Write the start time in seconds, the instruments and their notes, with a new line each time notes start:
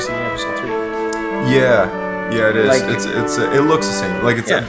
0.00 bassoon G#3, cello E4, saxophone B4, trumpet E5
0.37 trumpet D5
0.66 bassoon A3, saxophone A4, trumpet C#5
1.29 bassoon G3
1.90 bassoon F#3, cello D4, trumpet D5
2.49 bassoon G3, saxophone G4, trumpet B4
3.11 bassoon D3, saxophone F#4, trumpet A4
3.76 bassoon G3, saxophone G4, trumpet B4
4.09 bassoon F#3